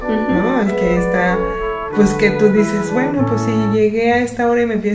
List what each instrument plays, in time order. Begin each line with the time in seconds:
0.00 tuba B3, trombone D4, horn F#4, trumpet D5
0.65 tuba G#3, trombone B3, horn B4, trumpet E5
0.96 trumpet D5
1.26 tuba A3, trombone C#4, trumpet C#5
1.57 trombone E4, horn A4
1.89 tuba D3, trombone F#4, trumpet B4
2.21 trombone B3
2.52 tuba E3, trombone E4, horn G#4
2.87 trombone D4
3.15 tuba A2, trombone C#4, horn E4, trumpet A4